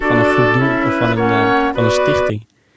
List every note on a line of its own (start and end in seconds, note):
0.00 0.56 D4
0.00 0.57 F#4
0.00 0.86 A4
0.00 0.58 D5
0.56 1.13 C#4
0.56 1.14 E4
0.56 1.16 E5
0.87 1.16 B4
1.15 1.72 A#3
1.15 1.74 C#4
1.15 1.73 C#5
1.15 1.74 F#5
1.73 2.30 B3
1.73 2.30 F#4
1.73 2.30 B4
1.73 2.30 D5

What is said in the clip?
van een goed doel of van een, eh, van een stichting.